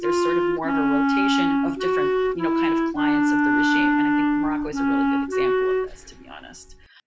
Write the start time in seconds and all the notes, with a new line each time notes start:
0.00 F4
0.63 C#4
1.76 F#4
2.35 E4
2.93 D4
4.71 C#4
5.28 F#4